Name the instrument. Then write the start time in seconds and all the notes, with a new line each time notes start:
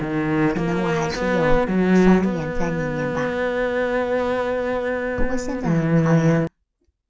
cello
0.00 D#3
0.56 A#3
1.14 B3
1.67 F#3
2.23 B3
5.64 E3